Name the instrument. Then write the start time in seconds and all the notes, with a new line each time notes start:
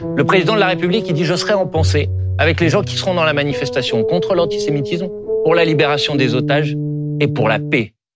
tuba
0.00 E3
0.87 F#3
1.74 F#2
2.61 B2
3.50 B3
3.88 A3
4.35 G#3
5.25 A3
6.08 D3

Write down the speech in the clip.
Le président de la République, il dit Je serai en pensée avec les gens qui seront dans la manifestation contre l'antisémitisme, pour la libération des otages et pour la paix.